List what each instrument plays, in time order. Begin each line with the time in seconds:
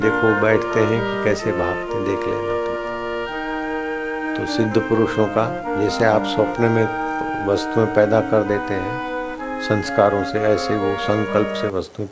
0.00 bassoon A#2, clarinet D4, oboe F4, flute A#4
0.25 clarinet D#4, flute C5
0.45 bassoon A#3, clarinet F4, oboe A#4, flute D5
0.69 bassoon A3
0.92 bassoon G3, clarinet G4, flute D#5
1.38 bassoon F3, clarinet F4, oboe A4
1.86 bassoon A#3, oboe A#4, flute D5
2.81 bassoon A#2
3.25 bassoon D#3, clarinet D#4, flute G5
4.22 bassoon D#4
4.45 bassoon D4
4.69 bassoon C4, oboe C5
4.91 bassoon A#3
5.15 bassoon G#3, flute F5
5.38 bassoon F3
5.62 bassoon A#3, clarinet D4, oboe A#4
5.85 bassoon G#3, clarinet C4
6.08 bassoon G3, clarinet D4
6.35 bassoon F3
6.55 bassoon D#3, clarinet D#4, flute G5
7.48 bassoon D#4, flute F#5
7.96 bassoon C#4
8.44 bassoon B3, oboe B4
9.37 bassoon C4, oboe G#4, flute G#5
9.81 bassoon C#4, clarinet C#4, flute F5
10.31 clarinet G#4, oboe C#5
10.54 bassoon C4
10.78 bassoon A#3, clarinet A#4
11.02 bassoon G#3
11.25 bassoon G3, flute D#5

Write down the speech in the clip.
देखो, बैठते हैं कि कैसे भागते देख लेना तुम। तो सिद्ध पुरुषों का, जैसे आप स्वप्न में वस्तुएँ पैदा कर देते हैं, संस्कारों से, ऐसे वो संकल्प से वस्तुएँ